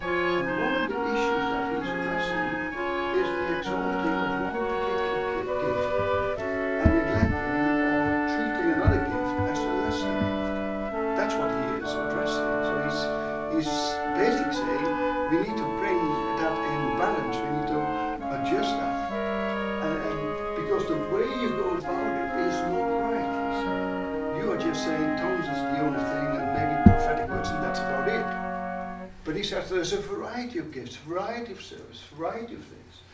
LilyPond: <<
  \new Staff \with { instrumentName = "flute" } { \time 4/4 \tempo 4 = 66 gis''4 fis''4 gis''2 | fis''2 d''4 e''4 | fis''2. e''4~ | e''4 d''2 fis''4 |
gis''4 a''4 gis''4 fis''4 | f''4 e''8 dis''2~ dis''8 | f''2 dis''2 | f''8 dis''8 f''4 cis''2 | }
  \new Staff \with { instrumentName = "oboe" } { \time 4/4 cis''8 c''8 ais'4 gis'4 cis''8 b'8 | ais'4 cis''4 b'4 a'4~ | a'2 b'2 | a'8 e'8 fis'2 a'4 |
b'4 cis''2~ cis''8 c''8 | cis''2. c''4 | gis'4 ais'2 gis'4~ | gis'8 fis'8 gis'4 fis'2 | }
  \new Staff \with { instrumentName = "clarinet" } { \time 4/4 f'8 dis'8 cis'4. dis'8 f'4 | cis'4 fis'4. g'8 fis'8 e'8 | d'1 | cis'4 a2 d'4~ |
d'4 e'2~ e'8 dis'8 | cis'4 ais'4 gis'4. fis'8 | f'8 dis'8 cis'2 c'4 | cis'4 b4 ais2 | }
  \new Staff \with { instrumentName = "bassoon" } { \time 4/4 f4 ais4 f4 cis4 | fis4 ais4 b4 cis'4 | d'4. cis'8 b8 a8 g4 | a4 d2 d'8 cis'8 |
b4 a2. | gis4 g4 gis2 | cis'8 c'8 ais8 gis8 fis8 dis8 gis4 | cis4. dis8 fis2 | }
>>